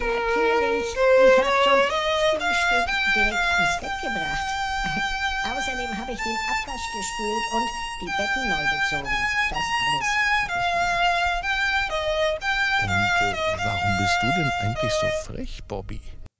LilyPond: \new Staff \with { instrumentName = "violin" } { \time 4/4 \tempo 4 = 126 ais'2 c''4 cis''4 | dis''4 f''4 g''4 f''4 | g''1~ | g''4 a''4 ais''2~ |
ais''4 g''2 gis''4 | ais''4 gis''4 f''2 | g''4 dis''4 g''4 f''4 | dis''8 f''2~ f''8 dis''4 | }